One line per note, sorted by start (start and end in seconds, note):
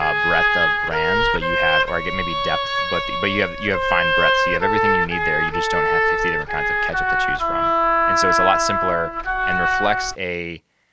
0.00 0.91 G#4
0.91 1.38 A#4
1.41 1.86 C5
1.86 3.71 C#5
3.72 4.60 C5
4.60 5.06 A4
5.09 5.51 G#4
5.51 6.44 A4
6.47 6.92 G#4
6.92 7.38 F#4
7.38 9.23 E4
9.24 10.15 F#4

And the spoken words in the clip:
uh, breadth of brands, but you have, or I get maybe depth, but the, but you have you have fine breadth. So you have everything you need there. You just don't have 50 different kinds of ketchup to choose from and so it's a lot simpler and reflects a